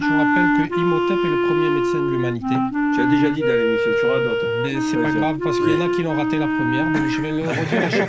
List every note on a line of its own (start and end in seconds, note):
0.00 0.67 D4
0.68 2.37 F4
2.38 2.70 C4
2.70 3.37 D4
3.38 4.70 A#4
4.70 5.37 D#4
5.37 6.05 F4
6.05 7.40 D#4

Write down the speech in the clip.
Je vous rappelle que Imhotep est le premier médecin de l'humanité. Tu as déjà dit dans l'émission, tu auras d'autres. Mais c'est pas grave parce qu'il oui. y en a qui l'ont raté la première, donc je vais le redire à chaque